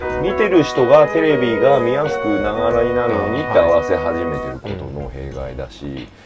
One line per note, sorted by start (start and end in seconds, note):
0.00 0.76 B3
0.00 0.26 D#4
0.00 0.51 F#4
0.00 0.25 B4
0.25 0.50 E4
0.25 0.51 C#5
0.50 1.00 F#4
0.50 1.27 B4
0.50 2.02 D#5
0.76 1.02 A#3
1.00 1.27 G#3
1.00 1.26 G#4
1.27 1.52 G3
1.27 1.78 A#4
1.27 1.51 C#5
1.51 2.05 G#3
1.51 2.02 B4
1.78 2.03 G#4
2.02 2.54 A#3
2.02 4.57 F#4
2.02 2.54 C#5
2.02 2.53 F#5
2.54 4.57 B3
2.54 4.57 B4
2.54 4.57 D#5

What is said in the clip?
見てる人がテレビが見やすくながらになるのにって合わせ始めてることの弊害だし、